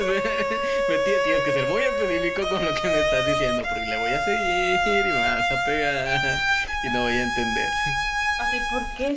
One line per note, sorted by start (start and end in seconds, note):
0.00 2.41 C#5
2.41 3.62 D#5
3.63 6.05 F5
6.05 6.65 G5
6.67 9.09 G#5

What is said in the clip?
me tienes que ser muy específico con lo que me estás diciendo, porque le voy a seguir y me vas a pegar y no voy a entender. Así, ¿por qué?